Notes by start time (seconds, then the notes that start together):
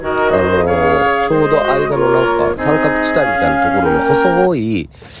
0.00 D#3 F#4 A#4 D#5
0.31 C5
0.64 C#3 G#4 C#5 F5
1.30 G#3 C5 D#5
1.60 F#4
1.90 A#3 F4 A#4 C#5
2.56 C4 D#4 G#4 D#5
3.18 C#4 F5
3.83 A#3 A#4 G5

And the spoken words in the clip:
あの、ちょうど間のなんか三角地帯みたいなところに細い